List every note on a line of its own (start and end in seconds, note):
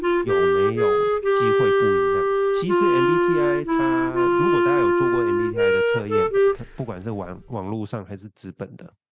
0.00 0.24 F4
0.25 0.73 G4
0.73 1.22 G#4
1.22 2.66 G4
2.66 3.63 F4
3.64 4.12 E4
4.12 5.54 F4
5.54 6.02 A#4
6.08 6.30 A4
6.30 6.55 G4